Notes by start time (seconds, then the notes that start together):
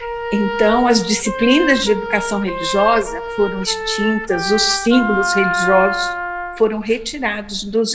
0.00 A#4
1.24 C5
1.85 A#4
2.46 C5
3.05 A#4
3.66 A4
4.29 G4
4.89 F4